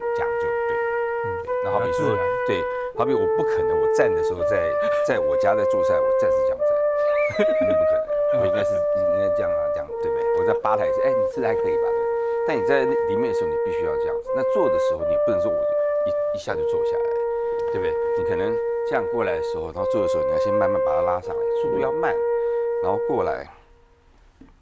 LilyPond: \new Staff \with { instrumentName = "horn" } { \time 4/4 \tempo 4 = 82 ais'2 b'2 | a'2 d''4 c''4~ | c''4 d''4 dis''4 d''4~ | d''4. ais'4 c''4 ais'8~ |
ais'2.~ ais'8 c''8~ | c''8 d''2 ais'4.~ | ais'2. c''4~ | c''4 ais'2. | }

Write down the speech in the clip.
讲究。对，嗯对。那好比说对，好比我不可能我站的时候在在我家在做菜，我站是这样站，嗯，不可能，我应该是应该这样啊，这样对不对？我在吧台是，哎，你吃的还可以吧？对。但你在里面的时候，你必须要这样子。那做的时候，你也不能说我一一下就坐下来，对不对？你可能这样过来的时候，然后做的时候，你要先慢慢把它拉上来，速度要慢，然后过来，